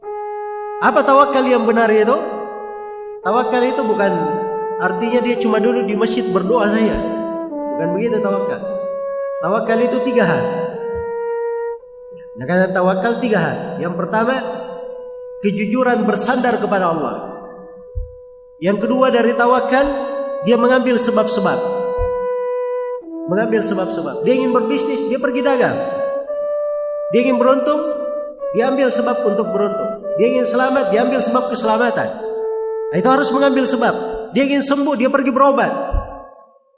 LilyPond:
\new Staff \with { instrumentName = "horn" } { \time 4/4 \tempo 4 = 56 gis'2. a'4~ | a'4 g'8 fis'8 e'4 d'8 b'8 | cis''4 b'4 ais'4 b'4~ | b'1~ |
b'4. cis''2 b'8~ | b'4. e'4 a'4 b'8 | cis''8 d''2 cis''8 d''8 e''8 | d''4. cis''8 a'2 | }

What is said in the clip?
Apa tawakal yang benar itu? Tawakal itu bukan artinya dia cuma duduk di masjid berdoa saja. Bukan begitu tawakal. Tawakal itu tiga hal. Nah, kata tawakal tiga hal. Yang pertama, kejujuran bersandar kepada Allah. Yang kedua dari tawakal, dia mengambil sebab-sebab. Mengambil sebab-sebab. Dia ingin berbisnis, dia pergi dagang. Dia ingin beruntung, dia ambil sebab untuk beruntung. Dia ingin selamat, dia ambil sebab keselamatan. Nah, itu harus mengambil sebab. Dia ingin sembuh, dia pergi berobat.